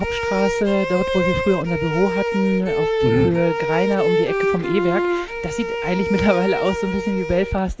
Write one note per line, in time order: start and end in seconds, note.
0.00 0.64 A#4
0.65 1.64 C5
1.64 2.63 A#4
2.65 3.31 A4
3.34 3.97 A#4
3.97 4.26 A4
4.26 4.59 G4
4.62 5.26 F4
5.26 7.57 A#4